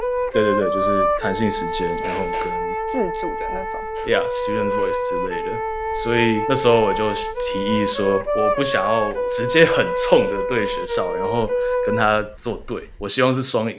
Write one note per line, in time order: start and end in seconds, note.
0.00 0.29 B4
0.32 0.60 C5
0.60 1.19 D5
1.20 4.10 A4
4.10 5.28 B4
5.29 7.34 A4
7.34 7.93 B4
7.93 8.23 C#5
8.25 8.54 D5
8.54 9.13 C#5
9.13 10.87 B4
10.87 11.46 A#4
11.47 12.06 B4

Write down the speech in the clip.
对对对，就是弹性时间，然后跟自主的那种，Yeah，student voice 之类的。所以那时候我就提议说，我不想要直接很冲的对学校，然后跟他作对。我希望是双赢。